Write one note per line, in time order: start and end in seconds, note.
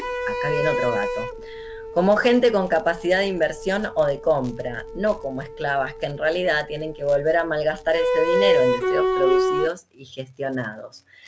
0.00 1.30 B4
1.30 7.92 A4
7.93 8.81 B4
8.81 9.67 F#4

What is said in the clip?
Acá viene otro gato como gente con capacidad de inversión o de compra, no como esclavas que en realidad tienen que volver a malgastar ese dinero en deseos producidos y gestionados.